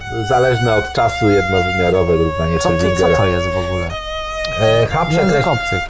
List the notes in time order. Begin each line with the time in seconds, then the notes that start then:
0.00 F#5
0.95 F5
1.93 C#5
3.89 D#5
4.90 F5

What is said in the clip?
zależne od czasu jednowymiarowe równanie Co, to, co Schrödingera. to jest w ogóle? H obcych.